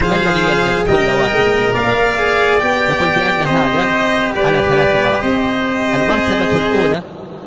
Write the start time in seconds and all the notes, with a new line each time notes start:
0.00 F3 G#4 C5 F5
0.85 G3 A#4 D#5 G5
1.32 G#3
1.73 A#3 D5 F5
2.18 G#4
2.59 B3 G4 G5
3.45 C4 C5 D#5
4.35 G3 B4 D5
5.20 C4 C5 D#5
6.10 G#4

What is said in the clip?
ما الذي يلزم كل واحد منهما؟ يقول بأن هذا على ثلاث مراتب المرتبة الأولى